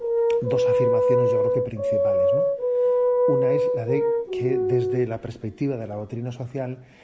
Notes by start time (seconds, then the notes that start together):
0.00 A#4
0.43 B4
1.75 C#5
2.58 B4
3.85 A#4
4.27 F#4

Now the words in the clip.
dos afirmaciones yo creo que principales, ¿no? Una es la de que desde la perspectiva de la doctrina social